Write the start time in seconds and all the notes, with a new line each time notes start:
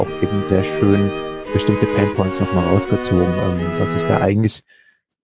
0.00 D#3 A#3 G4
0.07 D#5
1.45 G#3 D#4 G#4 B4
2.14 A#3 C#4 F#4 C#5
2.86 B3 D#5
3.56 E3 G#4 E5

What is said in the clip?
auch eben sehr schön bestimmte Painpoints nochmal rausgezogen. Ähm, was ich da eigentlich